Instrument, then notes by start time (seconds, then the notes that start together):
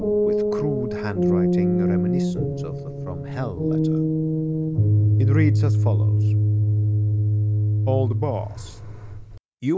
tuba
0.00 G#3
1.15 F3
2.38 C#3
3.56 D#3
4.76 G#2